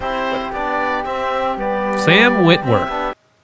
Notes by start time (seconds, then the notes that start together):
0.00 C4 E4 G4 C5
0.52 B3 D4 D5
1.04 C4 E5
1.57 G3 B3 D5
2.63 C4 E5
2.87 B3 D4